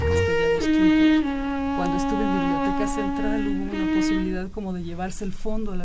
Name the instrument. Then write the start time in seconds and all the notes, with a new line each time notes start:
viola
0.00 A#4
0.60 D#4
1.22 C#4
3.72 D#4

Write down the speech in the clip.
Castellanos Quinto. Cuando estuve en Biblioteca Central hubo una posibilidad como de llevarse el fondo a la